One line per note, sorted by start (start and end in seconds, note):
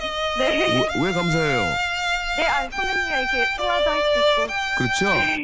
0.00 0.89 D#5
0.89 2.68 F5
2.71 3.58 G5
3.58 4.47 D5
4.48 5.37 G5